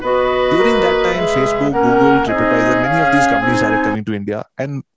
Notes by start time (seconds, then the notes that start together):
0.00 B3 F#4 B4 D#5
0.57 A#3
1.13 G#3 G#4 E5
1.70 A#3 C#4 A#4 F#5
2.27 C4 D#4 G#4 D#5
2.83 C#4 F5
3.39 C4 D#4 G#5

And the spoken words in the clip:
during that time facebook google tripadvisor many of these companies started coming to india and